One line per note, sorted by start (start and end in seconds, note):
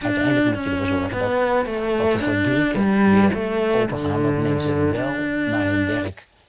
0.01 0.54 D4
0.54 1.09 C#4
1.12 1.65 B3
1.65 2.20 A3
2.20 2.75 D4
2.75 3.30 G3
3.33 3.88 A3
3.89 4.95 D3
4.95 6.05 D4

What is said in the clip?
Uiteindelijk moet je ervoor zorgen dat, dat de fabrieken weer open gaan. Dat mensen wel naar hun werk